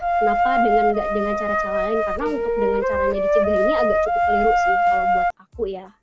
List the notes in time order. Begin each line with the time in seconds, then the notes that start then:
0.00 F5
0.93 D#5
2.20 A#4
2.81 C5
3.13 D5
3.43 D#5
4.05 F5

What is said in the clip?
Kenapa dengan nggak dengan cara-cara lain? Karena untuk dengan caranya dicegah ini agak cukup keliru sih kalau buat aku ya.